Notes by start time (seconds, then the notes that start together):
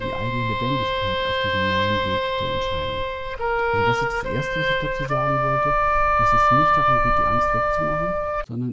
0.00 C5
3.39 A#4
4.24 C5
5.09 D5